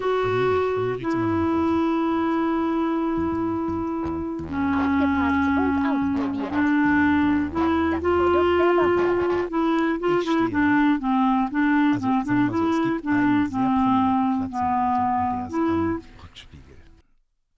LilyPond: \new Staff \with { instrumentName = "clarinet" } { \time 4/4 \tempo 4 = 120 fis'2 e'2~ | e'1~ | e'4 cis'2.~ | cis'4 d'2 e'4 |
f'2. e'4 | f'8 e'8 d'4 c'4 d'4 | c'8 d'8 e'4 d'4 c'4~ | c'4 b2 e'4 | }